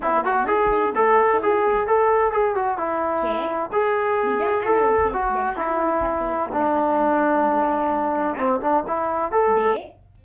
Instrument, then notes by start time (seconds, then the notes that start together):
trombone
0.02 E4
0.24 F#4
0.47 G#4
0.95 A4
1.42 G#4
1.87 A4
2.31 G#4
2.55 F#4
2.77 E4
3.72 G#4
4.65 A4
5.13 F#4
5.56 E4
6.52 D4
8.37 C4
8.60 D4
8.87 E4
9.31 A4